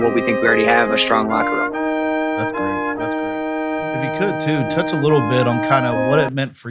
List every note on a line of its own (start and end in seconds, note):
0.00 0.44 C4
0.00 0.43 G4
0.00 1.27 C5
0.00 1.26 D#5
0.46 0.67 G#3
0.46 1.08 G#4
0.67 0.87 A#3
0.87 1.28 C4
1.08 1.29 G4
1.27 1.69 D4
1.27 1.71 F4
1.27 5.88 A#4
1.27 1.70 F5
1.69 2.53 D#4
1.69 2.53 G5
2.53 2.97 D4
2.53 2.95 F4
2.53 2.95 G#5
2.96 5.05 D#4
2.96 3.79 D#4
2.96 5.08 G5
3.79 4.63 D#3
4.67 5.08 D#4
5.08 5.47 D4
5.08 5.50 F4
5.08 5.50 G#5
5.47 5.89 D#4
5.47 6.29 D#4
5.47 5.90 G5
5.90 6.29 C4
5.90 6.29 C5
5.90 6.29 G#5